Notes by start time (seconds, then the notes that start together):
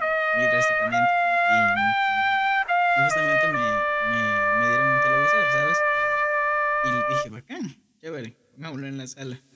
0.00 D#5
0.91 F5
1.76 G5
2.68 F5
3.10 D#5
3.52 D5